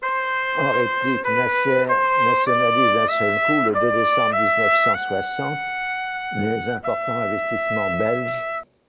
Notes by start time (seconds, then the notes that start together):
0.01 C5
1.24 B4
1.88 C5
2.46 D5
3.08 E5
3.74 D5
4.32 E5
4.94 F#5
6.83 E5